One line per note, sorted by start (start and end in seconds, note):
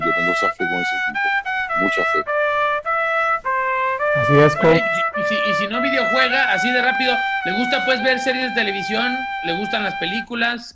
0.00 0.56 E5
0.58 1.14 F#5
1.14 1.42 G5
1.44 1.69 F#5
1.69 2.26 E5
2.26 2.83 D5
2.84 3.42 E5
3.44 3.98 C5
3.98 4.55 D5
4.55 5.12 E5
5.13 5.70 D5
5.72 6.29 E5
6.29 6.86 F#5
6.86 7.41 G5
7.41 7.98 F#5
7.98 10.26 G5